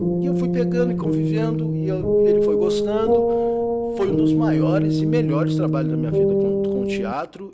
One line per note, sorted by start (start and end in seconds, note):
0.00 1.00 F3
1.00 2.02 D#3
2.02 3.03 G#3
3.06 4.07 A#3
4.09 6.11 D#3
6.11 7.12 G3